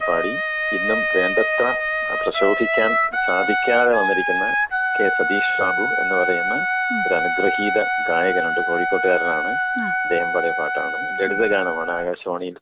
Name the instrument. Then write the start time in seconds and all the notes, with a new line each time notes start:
trumpet
0.00 D#5
2.33 E5
3.12 F#5
3.90 G#5
4.69 F#5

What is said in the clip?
പാടി. ഇന്നും വേണ്ടത്ര പ്രശോഭിക്കാൻ സാധിക്കാതെ വന്നിരിക്കുന്ന കെ സതീഷ് ബാബു എന്ന് പറയുന്ന ഒരു അനുഗ്രഹീത ഗായകനുണ്ട്. കോഴിക്കോട്ടുകാരനാണ്. അദ്ദേഹം പാടിയ പാട്ടാണ്. ലളിത ഗാനമാണ് ആകാശവാണിയിൽ